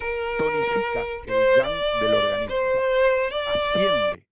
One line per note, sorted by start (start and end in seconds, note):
0.00 1.23 A#4
1.28 1.63 C5
1.63 2.47 D5
2.48 3.30 C5
3.30 4.14 D5